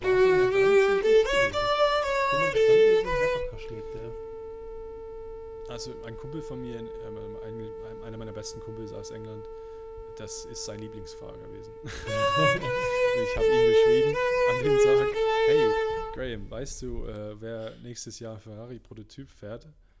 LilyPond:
\new Staff \with { instrumentName = "violin" } { \time 4/4 \tempo 4 = 119 fis'4 g'4 a'8 cis''8 d''4 | cis''4 a'4 b'4 a'4~ | a'1~ | a'1~ |
a'1~ | a'1 | cis''4 b'4. a'4. | b'4 gis'4 a'2 | }